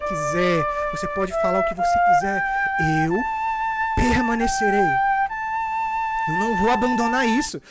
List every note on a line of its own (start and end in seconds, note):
0.00 1.29 D5
1.30 1.74 E5
1.77 2.20 F5
2.20 3.08 G5
3.09 4.39 A5
4.39 5.27 G5
5.28 7.49 A5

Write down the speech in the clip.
quiser, você pode falar o que você quiser. Eu permanecerei. Eu não vou abandonar isso.